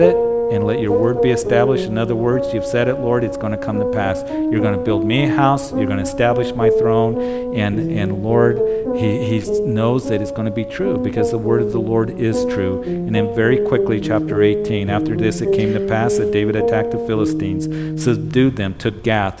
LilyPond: \new Staff \with { instrumentName = "tuba" } { \time 4/4 \tempo 4 = 105 ais4. b8 ais8 gis8 fis4 | cis'2~ cis'8 b8 cis'8 dis'8 | b8 e'8 dis'8 cis'8 c'8 cis'8 b8 a8~ | a8 b4 e8 fis8 gis8 a8 b8~ |
b8 gis4 cis'4. b8 ais8 | gis8 fis4 b4 f8 ais8 gis8 | g8 dis8 gis4 dis8 f8 g4 | gis4 ais4 dis2 | }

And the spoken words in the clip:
it, and let your word be established. In other words, you've said it, Lord, it's going to come to pass. You're going to build me a house, you're going to establish my throne, and, and Lord, he, he knows that it's going to be true because the word of the Lord is true. And then, very quickly, chapter 18, after this, it came to pass that David attacked the Philistines, subdued them, took Gath.